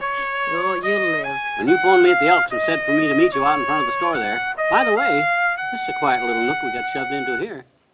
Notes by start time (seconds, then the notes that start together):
0.00 C#5
0.82 D#5
1.23 G#5
1.66 F#5
2.06 F5
2.50 D#5
3.32 C#5
4.13 F#5
4.57 D#5
4.96 F5
5.57 F#5